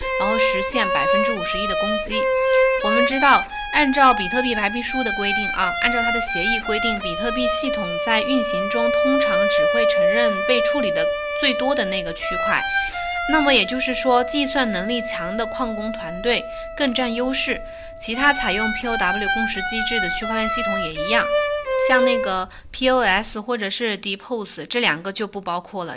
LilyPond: \new Staff \with { instrumentName = "violin" } { \time 4/4 \tempo 4 = 86 c''4 cis''4 dis''4 c''4 | cis''8 g''8 gis''2 g''4 | f''4 g''8 f''8 dis''4 d''4~ | d''1~ |
d''4. e''8 g''8 f''4 e''8~ | e''1~ | e''2 fis''4 g''4 | fis''4 e''4 d''4 c''4 | }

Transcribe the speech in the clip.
然后实现百分之五十一的攻击。我们知道，按照比特币白皮书的规定啊，按照它的协议规定，比特币系统在运行中通常只会承认被处理的最多的那个区块。那么也就是说，计算能力强的矿工团队更占优势。其他采用 POW 共识机制的区块链系统也一样，像那个 POS 或者是 DePOS 这两个就不包括了。